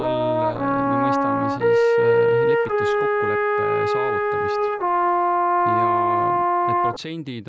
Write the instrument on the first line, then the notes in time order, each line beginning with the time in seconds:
trombone
0.00 D#4
0.55 C#4
1.60 A#4
2.68 G#4
4.80 F4